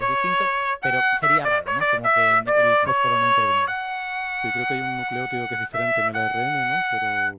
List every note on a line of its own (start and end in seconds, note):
0.00 0.80 C#5
0.82 1.21 F#5
1.21 1.42 E5
1.43 1.64 D5
1.66 1.79 C#5
1.79 2.00 D5
2.03 2.44 E5
2.46 2.86 D5
2.86 3.67 C#5
3.67 5.71 F#5
5.72 6.13 E5
6.13 7.34 F#5